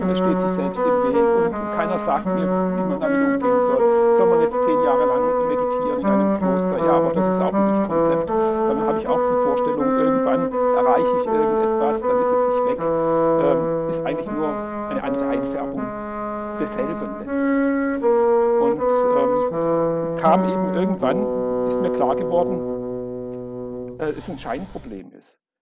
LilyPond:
\new Staff \with { instrumentName = "bassoon" } { \time 4/4 \tempo 4 = 80 fis4 b8 ais8 gis4 fis4 | cis'8 b8 ais4 b2 | g8 fis8 e8 fis8 g8 e8 a4 | b4 c'4 b4 a4 |
b4 e2 gis4 | cis4 gis2 cis'4 | ais4 b4 e4 fis4 | b,1 | }